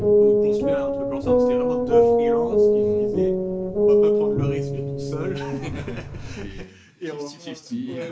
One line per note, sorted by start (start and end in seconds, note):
0.00 0.61 G#3
0.61 1.23 C#4
1.26 1.88 B3
1.89 2.50 A#3
2.50 3.12 G#3
3.14 3.74 F#3
3.74 4.36 G#3
4.37 5.62 C#3